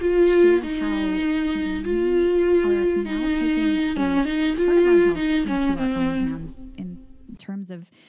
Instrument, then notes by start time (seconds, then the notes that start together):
viola
0.00 F4
0.62 D#4
1.83 F4
3.05 D#4
3.96 C#4
4.25 D#4
4.57 F4
5.15 D#4
5.47 C#4
5.77 C4